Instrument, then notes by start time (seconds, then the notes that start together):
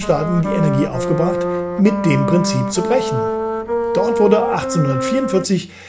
bassoon
0.01 G#3
0.43 G3
0.91 F3
1.83 G3
2.74 A3
3.66 A#3
4.58 C4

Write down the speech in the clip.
Staaten die Energie aufgebracht, mit dem Prinzip zu brechen. Dort wurde 1844